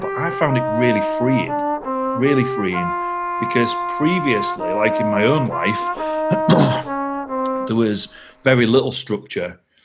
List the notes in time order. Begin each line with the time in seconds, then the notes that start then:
0.00 G4
0.47 D#4
1.47 D4
1.84 C4
2.24 G4
2.73 F4
4.58 D#4
5.51 F4
5.97 D#4
6.84 C#4
7.27 C4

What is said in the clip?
But I found it really freeing, really freeing, because previously, like in my own life, there was very little structure.